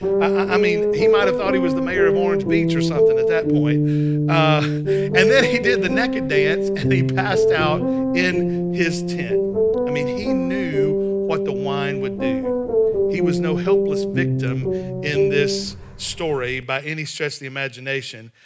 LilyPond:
\new Staff \with { instrumentName = "tuba" } { \time 4/4 \tempo 4 = 123 g4 gis4 a8 b8 c'4 | g4 e4 a4 d4~ | d2 g8 a8 b8 g8 | c'4 g4 c4 a8 f8 |
c'4 f2 g8 a8 | b4 c'4 g2~ | g4 c'8 b8 a8 g8 f4 | g4 c4 fis4 g4 | }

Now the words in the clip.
I, I mean, he might have thought he was the mayor of Orange Beach or something at that point. Uh, and then he did the naked dance and he passed out in his tent. I mean, he knew what the wine would do. He was no helpless victim in this story by any stretch of the imagination.